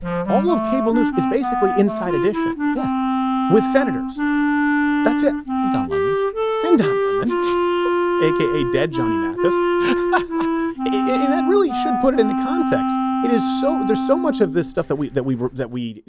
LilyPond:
\new Staff \with { instrumentName = "clarinet" } { \time 4/4 \tempo 4 = 130 f8 g8 a4 d'8 c'8 b4 | a8 f'8 e'8 d'8 c'2~ | c'4 d'2~ d'8. c'16~ | c'8. g'4 a'4 g'4 f'16~ |
f'2.~ f'16 e'8.~ | e'16 f'2 e'4 c'8.~ | c'4~ c'16 b4 c'4.~ c'16~ | c'1 | }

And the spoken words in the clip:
all of cable news is basically Inside Edition Yeah, with senators. That's it. and Don Lemon. And Don Lemon, aka dead Johnny Mathis. And that really should put it into context. It is so there's so much of this stuff that we that we that we